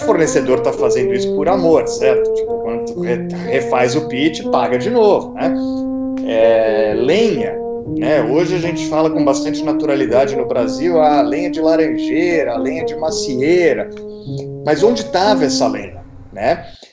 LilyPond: \new Staff \with { instrumentName = "tuba" } { \time 4/4 \tempo 4 = 122 d'8 c'8 ais8 a8 g4 c'8 ais8 | a4 ais4 f4 ais4~ | ais4 b2 c'4~ | c'4 ais8 gis8 g8 gis8 ais4 |
dis4. dis'4 d'4 dis'8~ | dis'8 gis8 ais8 c'4 d'4 dis'8~ | dis'4 cis'8 c'8 ais8 gis4.~ | gis4 cis4 cis'4 c'4 | }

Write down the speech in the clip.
o fornecedor está fazendo isso por amor, certo? Tipo, quando refaz o pitch, paga de novo, né? É, lenha, né? Hoje a gente fala com bastante naturalidade no Brasil a lenha de laranjeira, a lenha de macieira. Mas onde estava essa lenha, né?